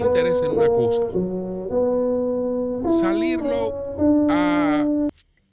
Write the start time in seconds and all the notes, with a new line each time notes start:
0.00 B3
0.56 A#3
1.13 F#3
1.70 B3
2.84 E4
3.40 C#4
3.98 D4